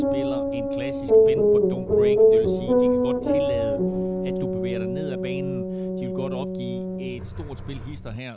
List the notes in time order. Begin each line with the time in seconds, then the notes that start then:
0.00 C#4
1.08 A3
1.36 G#3
1.60 F#3
1.89 G#3
2.15 A3
2.43 F#3
2.67 B3
3.25 C#4
3.77 F#3